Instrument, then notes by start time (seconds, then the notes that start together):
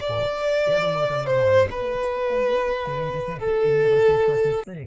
violin
0.00 D5
1.26 C5
1.70 B4
3.38 A4